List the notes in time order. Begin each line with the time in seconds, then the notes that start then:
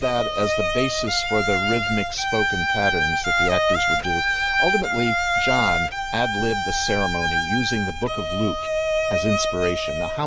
0.01 D#5
1.06 F5
2.17 G5
3.24 F5
3.48 D#5
3.74 F5
4.03 G5
4.83 F5
5.91 G5
8.06 D#5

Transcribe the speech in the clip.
that as the basis for the rhythmic spoken patterns that the actors would do. Ultimately, John ad libbed the ceremony using the book of Luke as inspiration. Now, how